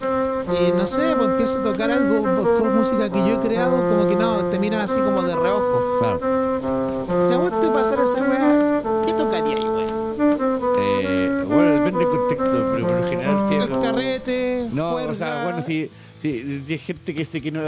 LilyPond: \new Staff \with { instrumentName = "bassoon" } { \time 4/4 \tempo 4 = 136 c'4 f4 c'2 | cis'4 c'8 ais8 c'4 c4 | f2. c'4 | b2 c'4 c4 |
f4 a4 b8 cis'8 d'4 | a2. d'8 c'8 | b4 cis'4 d'4 b4 | c'4 f4 g4 c4 | }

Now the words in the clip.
Y no sé, pues empiezo a tocar algo con música que yo he creado, como que no, te miran así como de reojo. Claro. Si a vos te pasara esa weá, ¿qué tocaría ahí, weón? Eh, bueno, depende del contexto, pero por lo general sí. El carrete, No, o sea, bueno, si, si, si hay gente que sé que no